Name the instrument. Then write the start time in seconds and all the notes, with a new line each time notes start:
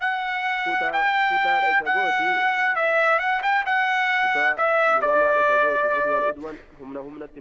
trumpet
0.00 F#5
0.92 G5
1.84 F#5
2.76 E5
3.19 F#5
3.42 G5
3.65 F#5
4.57 E5
5.01 D5